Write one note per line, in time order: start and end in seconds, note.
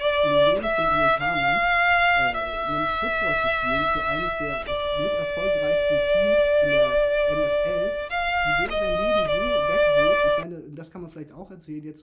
0.00 0.58 D5
0.62 1.19 E5
1.19 2.34 F5
2.34 4.65 E5
4.67 8.09 D5
8.09 8.67 F5
8.70 9.27 D#5
9.27 10.43 D5